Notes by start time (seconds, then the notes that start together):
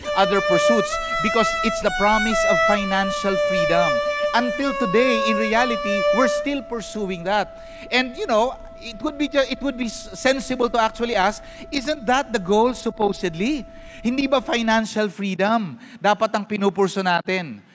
0.04 D5
0.89 E5
1.86 F#5
2.30 E5
2.76 D5
4.61 C#5
5.54 D5
6.45 E5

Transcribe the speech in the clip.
other pursuits because it's the promise of financial freedom. Until today, in reality, we're still pursuing that. And, you know, it would be it would be sensible to actually ask, isn't that the goal supposedly? Hindi ba financial freedom dapat ang pinupurso natin?